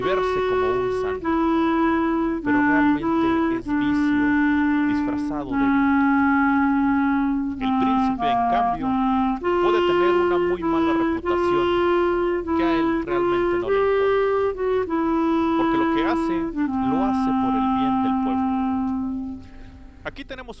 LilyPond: \new Staff \with { instrumentName = "clarinet" } { \time 4/4 \tempo 4 = 99 fis'2 e'2 | d'4 e'4 d'2~ | d'4 cis'2.~ | cis'8 c'4 ais4 c'4 f'8~ |
f'4. e'4 f'4.~ | f'8 e'4 f'4 g'4. | fis'8 e'2~ e'8. d'16 c'8~ | c'1 | }